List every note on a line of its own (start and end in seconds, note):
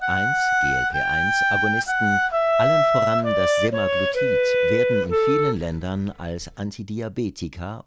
0.00 0.92 F#5
0.93 1.85 G5
1.86 2.31 F#5
2.31 3.23 E5
3.23 3.69 D5
3.71 4.14 C#5
4.14 5.07 B4
5.09 5.55 A4